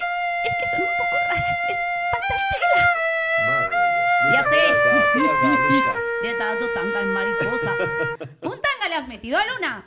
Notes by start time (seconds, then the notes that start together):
0.00 F5
2.21 G5
2.61 F5
2.95 E5
3.70 F5
4.44 D5
5.19 C5
5.94 A#4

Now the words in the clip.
es que son un poco raras. Les falta tela. Madre de Dios. Luisca, ya ¿qué le has has dado, Luisca? Le he dado tanga en mariposa. ¿Un tanga le has metido a Luna?